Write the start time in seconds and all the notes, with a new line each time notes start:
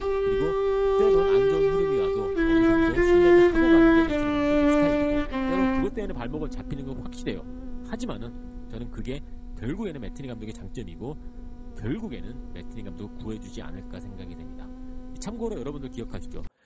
0.01 G4
2.35 E4
2.95 F4
3.53 E4
4.09 D4
5.30 C4
5.88 B3